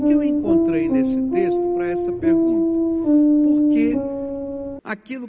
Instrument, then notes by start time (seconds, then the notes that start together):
tuba
0.00 D4
0.46 E4
0.89 C4
1.31 F4
2.22 E4
3.04 D4
3.92 C#4